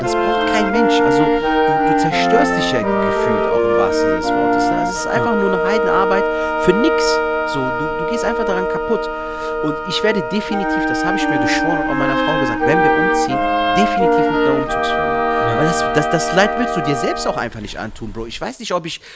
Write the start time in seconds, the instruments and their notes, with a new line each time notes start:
0.00 bassoon A3, clarinet F4, oboe C5, flute F5
0.35 clarinet D#4
0.70 bassoon A#3, clarinet D4, oboe A#4
1.39 bassoon D#3, clarinet D#4, flute G5
1.75 clarinet D4
2.09 bassoon F3, clarinet C4, oboe A4, flute F5
2.48 flute D#5
2.80 bassoon G3, clarinet G4, oboe A#4
3.13 bassoon A3
3.48 bassoon A#3, clarinet F4, flute D5
3.84 clarinet D#4, flute D#5
4.20 bassoon A#2, clarinet D4, flute F5
4.91 bassoon D#3, clarinet A#3, flute D#5
10.48 bassoon D#4, clarinet D#4, flute G5
11.17 bassoon D4
11.87 bassoon C4, oboe C5, flute G#5
12.58 bassoon A#3, oboe G4, flute G5
13.27 bassoon G#3, oboe C5, flute F5
13.97 bassoon A#3, clarinet D4, oboe A#4
14.31 flute D#5
14.66 bassoon D#3, clarinet A#3, oboe G4